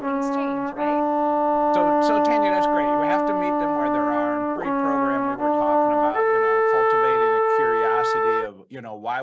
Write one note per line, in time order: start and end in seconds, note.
0.00 0.76 C#4
0.76 4.60 D4
4.63 5.38 C#4
5.38 6.14 D4
6.14 8.45 A4